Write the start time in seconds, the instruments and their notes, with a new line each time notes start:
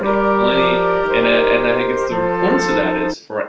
0.00 bassoon G3, clarinet G4, oboe A#4, flute D5
0.51 bassoon F3
1.03 bassoon D#3, flute C5
2.09 bassoon F3, clarinet F4, oboe A4
2.63 clarinet D#4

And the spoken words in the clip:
We didn't have money, and I, and I guess the importance of that is for